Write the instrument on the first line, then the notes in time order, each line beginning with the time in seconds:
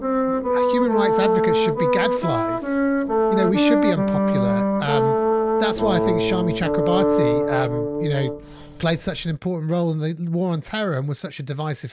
bassoon
0.00 C4
0.42 B3
0.87 A3
1.74 B3
2.21 E4
2.61 C#4
3.08 A3
3.52 D4
3.95 G3
4.85 A3
5.76 A2
6.61 D3